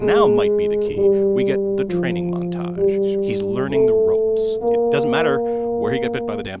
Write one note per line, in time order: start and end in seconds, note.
0.00 0.90 G#3
0.96 1.88 G3
1.88 2.76 F3
2.76 3.68 G3
3.71 4.60 A3
4.60 6.45 A#3